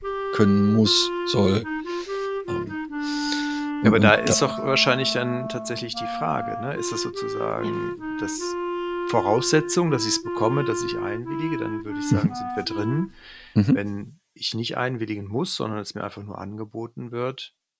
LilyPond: \new Staff \with { instrumentName = "clarinet" } { \time 4/4 \tempo 4 = 147 g'2 f'2 | dis'8 f'8 g'4 f'8 dis'8 d'4~ | d'2 a2~ | a2~ a8 ais4.~ |
ais8 f'4 g'4 f'4 dis'8~ | dis'8 f'2.~ f'8 | e'4 f'2~ f'8 e'8~ | e'4 d'4 b4 e'4 | }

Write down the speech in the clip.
können muss, soll. Ähm, ja, aber da ist doch wahrscheinlich dann tatsächlich die Frage, ne? Ist das sozusagen ja. das Voraussetzung, dass ich es bekomme, dass ich einwillige, dann würde ich sagen, mhm. sind wir drin. Mhm. Wenn ich nicht einwilligen muss, sondern es mir einfach nur angeboten wird,